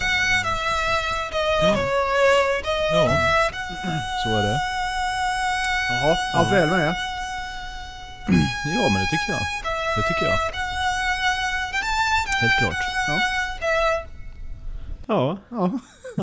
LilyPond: \new Staff \with { instrumentName = "violin" } { \time 4/4 \tempo 4 = 137 fis''4 e''2 dis''4 | cis''2 dis''4 e''4 | fis''1~ | fis''1~ |
fis''2. gis''4~ | gis''2 e''2 | fis''2~ fis''8. g''16 a''4 | g''4 fis''2 e''4 | }